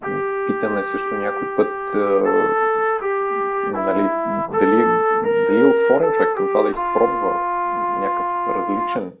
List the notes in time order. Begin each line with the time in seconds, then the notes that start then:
0.02 G4
2.25 A4
3.01 G4
3.74 E4
4.53 A4
5.24 A#4
6.01 A4
6.35 G4
6.75 F4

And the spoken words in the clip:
питаме също някой път а, нали, дали, е, дали е отворен човек към това да изпробва някакъв различен